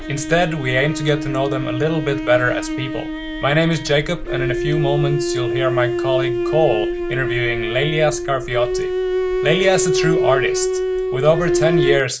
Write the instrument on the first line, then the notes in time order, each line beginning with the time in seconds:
viola
0.00 D#4
4.25 F4
8.48 F#4
11.31 F4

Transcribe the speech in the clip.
Instead, we aim to get to know them a little bit better as people. My name is Jacob, and in a few moments you'll hear my colleague Cole interviewing Lelia Scarfiotti. Lelia is a true artist. With over 10 years